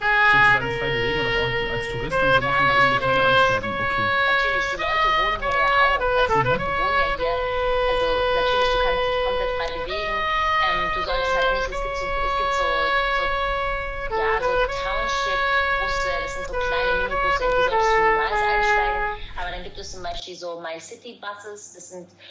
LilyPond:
\new Staff \with { instrumentName = "oboe" } { \time 4/4 \tempo 4 = 100 gis'4 ais'2~ ais'8 c''8 | cis''4 c''4 cis''2 | dis''4 cis''4 b'8 a'16 b'16 cis''4 | b'1~ |
b'8 dis''2 c''4 cis''8~ | cis''2.~ cis''8 a'8 | b'8 cis''2. b'8~ | b'8 cis''8 b'8 a'4 gis'4. | }